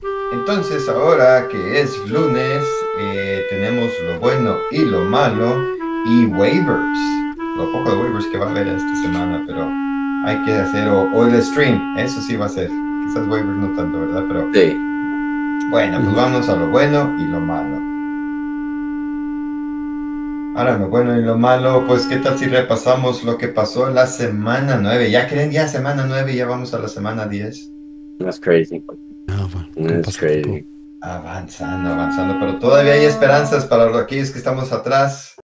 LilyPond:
\new Staff \with { instrumentName = "clarinet" } { \time 4/4 \tempo 4 = 57 g'2 a'4 b'4 | a'8 g'8 fis'8 e'8 d'4 e'4 | d'4 cis'2. | d'1~ |
d'1~ | d'8 cis'4 d'2~ d'8~ | d'1~ | d'2 cis'4 a4 | }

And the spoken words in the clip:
Entonces, ahora que es lunes, eh, tenemos lo bueno y lo malo y waivers. Lo poco de waivers que va a haber esta semana, pero hay que hacer, o, o el stream, eso sí va a ser. Quizás waivers no tanto, ¿verdad? Pero Sí. bueno, pues vámonos a lo bueno y lo malo. Ahora, lo bueno y lo malo, pues, ¿qué tal si repasamos lo que pasó en la semana 9? ¿Ya creen ya semana 9 ya vamos a la semana 10? That's crazy. Ah, That's crazy. Avanzando, avanzando, pero todavía hay esperanzas para los- aquellos que estamos atrás.